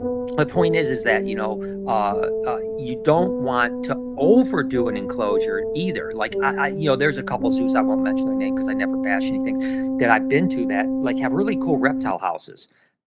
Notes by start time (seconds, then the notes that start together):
0.00 B3
0.54 A3
1.05 G3
2.10 A3
3.16 B3
4.20 C4
4.75 B3
5.26 A3
6.31 G3
7.39 C4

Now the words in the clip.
The point is, is that you know, uh, uh, you don't want to overdo an enclosure either. Like I, I, you know, there's a couple zoos I won't mention their name because I never bash anything that I've been to that like have really cool reptile houses,